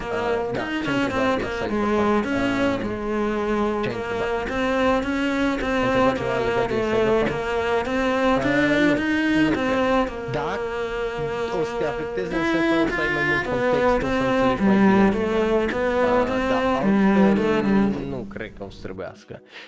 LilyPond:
\new Staff \with { instrumentName = "cello" } { \time 4/4 \tempo 4 = 107 ais4 dis'8 cis'8 c'8 ais8 gis4 | cis'4 gis2 ais4 | c'4 cis'4 c'4 ais4 | a4 ais4 c'4 d'4 |
dis'4 c'4 ais2~ | ais2 e'4 f'4 | b4 c'4 g4 a4 | b4 c'4 g4 a8 g8 | }